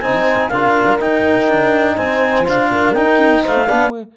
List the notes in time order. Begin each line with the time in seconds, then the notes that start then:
0.00 C4 D#4 C5 G#5
0.48 D4 F4 A#4 F5
0.99 D#4 G5
1.48 D4
1.95 C4 C5 G#5
2.44 D4 F4 F5
2.71 A#4
2.93 D#4 G5
3.41 A3 C5 F5
3.66 B3 D4 D5